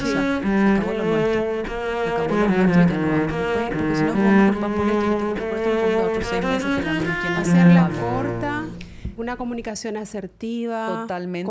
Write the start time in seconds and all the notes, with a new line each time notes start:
0.00 C#4
0.43 G3
0.81 A3
1.67 A#3
2.29 G#3
2.48 F#3
2.67 F3
2.89 D#3
3.29 A#3
3.74 D#3
4.13 G3
4.52 G#3
5.38 A3
6.22 A#3
6.42 C4
6.61 C#4
6.82 D#4
7.05 F4
7.44 F3
7.86 A#2